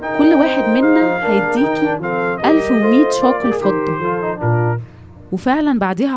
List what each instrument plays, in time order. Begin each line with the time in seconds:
0.00 tuba D#4, trombone D#4, horn A#4, trumpet G5
0.23 tuba D4
0.38 tuba C4, horn C5
0.60 tuba A#3
0.81 tuba G#3, trumpet F5
0.99 tuba F3
1.20 tuba A#3, trombone D4, horn A#4
1.56 tuba D#3, trombone D#4, trumpet G5
1.83 trombone D4
1.98 tuba F3, trombone C4, horn A4, trumpet F5
2.37 tuba G3, trombone G4, horn A#4, trumpet D#5
2.79 tuba A3, trombone F4, horn C5
3.20 tuba A#3, trumpet D5
3.42 trombone G4, horn A#4
3.51 trombone G#4
3.60 tuba D#3, trombone G4, trumpet C5
3.99 tuba F3, trombone F4, horn A4
4.21 trombone D#4
4.37 tuba A#2, trombone D4, horn F4, trumpet A#4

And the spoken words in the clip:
كل واحد منا هيديكي ألف ومية شاقل فضة. وفعلا بعديها